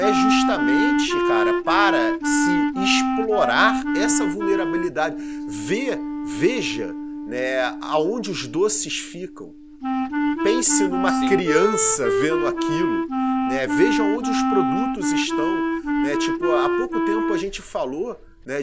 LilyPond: \new Staff \with { instrumentName = "clarinet" } { \time 4/4 \tempo 4 = 110 c'4 d'4 f'4 e'4 | d'4 c'4 b8 c'8 d'4 | e'4 d'2.~ | d'1~ |
d'2 c'8 d'8 e'8 d'8 | c'4 a'4 g'8 f'8 e'4 | c'4 d'4 c'4. d'8 | e'4 d'8 e'8 f'4 e'4 | }